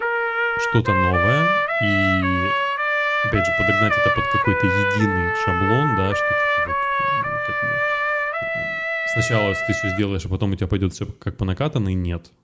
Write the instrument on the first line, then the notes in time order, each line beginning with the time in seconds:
trumpet
0.00 A#4
0.85 C5
1.12 D5
1.67 E5
2.22 C#5
2.77 D5
3.34 E5
3.89 D5
4.15 C#5
4.44 B4
4.99 A4
6.10 D5
6.67 C#5
7.23 D5
8.33 E5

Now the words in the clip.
что-то новое, и опять же, подогнать это под какой-то единый шаблон, да, что типа вот как бы э, сначала ты все сделаешь, а потом у тебя пойдет все как по накатанной, нет.